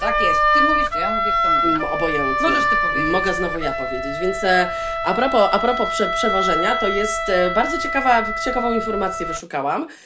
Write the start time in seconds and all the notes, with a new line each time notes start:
0.00 D5
0.90 E5
1.79 D5
3.59 E5